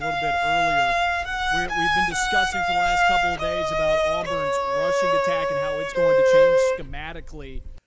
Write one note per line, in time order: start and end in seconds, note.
0.00 1.24 F5
1.24 1.67 F#5
1.69 2.11 G#5
2.11 2.52 F#5
2.52 3.36 F5
3.39 4.23 D#5
4.25 5.94 C#5
5.94 6.78 C5